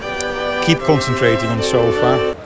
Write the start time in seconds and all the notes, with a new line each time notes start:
0.00 B3 G4 D5 G5
0.79 C4 C5 E5
1.56 F#4 A4 D5
1.95 D4
2.16 C4